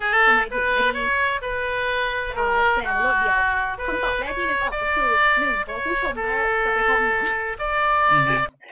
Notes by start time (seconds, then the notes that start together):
0.00 A4
0.50 B4
0.93 C#5
1.41 B4
2.35 A#4
2.83 F#4
3.78 B4
4.26 C#5
4.71 D5
5.67 C#5
6.15 A4
7.58 D5